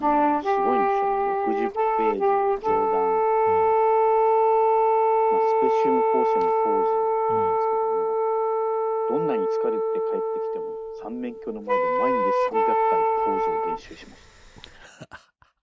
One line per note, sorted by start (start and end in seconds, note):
0.01 0.42 D4
0.42 1.71 G4
1.74 2.15 A4
2.15 2.58 G4
2.61 11.66 A4
11.66 12.50 B4
12.50 13.80 A4